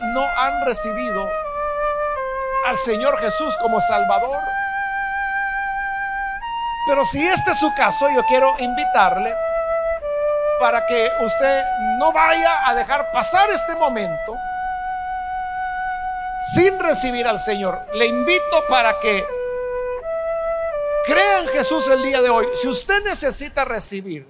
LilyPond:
\new Staff \with { instrumentName = "flute" } { \time 4/4 \tempo 4 = 84 f''4 dis''4 d''4 c''4 | dis''4 f''4 g''2~ | g''4 ais''4 gis''4 a''4 | fis''4 e''4 d''4 e''4 |
fis''4 g''4 e''2 | fis''1~ | fis''4 d''2 b'4 | e''4 d''4 c''4 b'4 | }